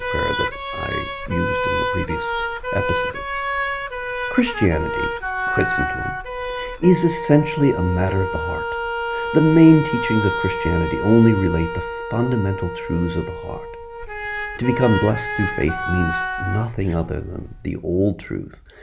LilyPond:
\new Staff \with { instrumentName = "oboe" } { \time 4/4 \tempo 4 = 115 b'4 cis''4. b'4. | ais'4 b'4 cis''4. b'8~ | b'8 ais'16 gis'16 ais'4 fis'2 | b'4 ais'2.~ |
ais'1~ | ais'1~ | ais'2. gis'4 | ais'4 gis'4 fis'2 | }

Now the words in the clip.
prayer that I used in the previous episodes. Christianity, Christentum, is essentially a matter of the heart. The main teachings of Christianity only relate the fundamental truths of the heart. To become blessed through faith means nothing other than the old truth